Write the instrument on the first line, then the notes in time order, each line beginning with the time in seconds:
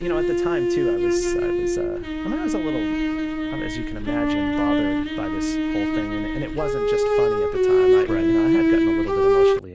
viola
0.01 F4
2.02 D#4
4.06 D4
5.05 D#4
6.57 G#4
7.54 F#4
8.07 E4
9.07 G4